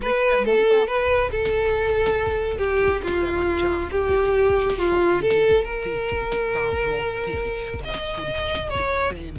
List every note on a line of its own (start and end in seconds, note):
0.02 0.44 B4
0.44 0.87 A4
0.87 1.30 B4
1.31 2.58 A4
2.58 3.01 G4
3.03 3.90 F4
3.91 4.78 G4
4.78 5.21 F4
5.21 5.64 A4
5.64 7.81 A#4
7.83 8.69 D#5
8.69 9.13 C#5